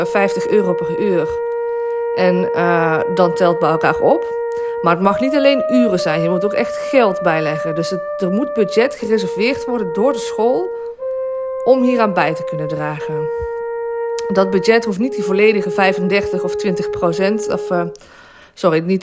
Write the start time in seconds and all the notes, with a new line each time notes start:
0.00 A#4
5.01 D#5
5.97 D5
8.99 A#4
10.98 C5
12.97 A#4
14.99 G#4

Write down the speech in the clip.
50 euro per uur. En dan telt bij elkaar op. Maar het mag niet alleen uren zijn. Je moet ook echt geld bijleggen. Dus er moet budget gereserveerd worden door de school om hier aan bij te kunnen dragen. Dat budget hoeft niet die volledige 35 of 20 procent, of uh, sorry, niet